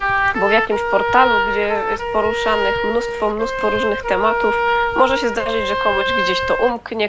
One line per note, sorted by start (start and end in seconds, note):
0.00 0.33 G4
0.33 0.67 A4
0.70 1.68 A#4
1.68 1.98 A4
1.98 3.33 A#4
3.38 4.03 C5
4.03 5.37 A#4
5.37 6.72 C5